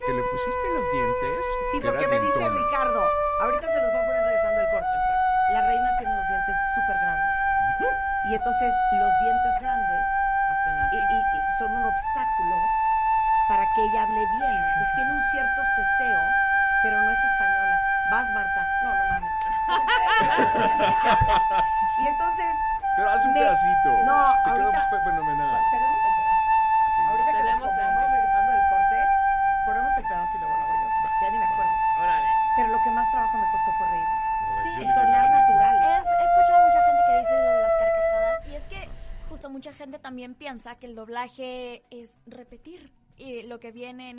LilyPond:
\new Staff \with { instrumentName = "flute" } { \time 4/4 \tempo 4 = 50 b'4. cis''8 d''4 e''4 | fis''4 g''2 fis''4 | g''2 a''2 | g''1 |
a''2. g''4~ | g''4 a''2 g''4~ | g''4 a''2.~ | a''4 g''4 f''4 e''4 | }